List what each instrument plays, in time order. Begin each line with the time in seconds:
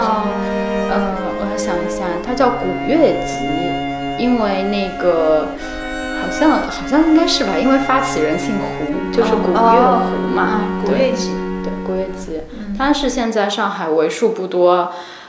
0.00 cello G3, viola A#3, violin A#4 D#5
1.11 cello G#3, viola D#4, violin G#4 C5
2.24 cello C#3, viola C#4, violin F5
4.46 cello C#4
5.55 cello C4, viola D#4, violin F#5
6.68 cello C#4, viola C#4, violin F5
7.78 cello C#3
8.89 cello F#3, violin F#4 A#4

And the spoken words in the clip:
叫呃，我来想一下，它叫古月集，因为那个。好像好像应该是吧，因为发起人姓胡，就是古月胡嘛。古月集，对古月集，它是现在上海为数不多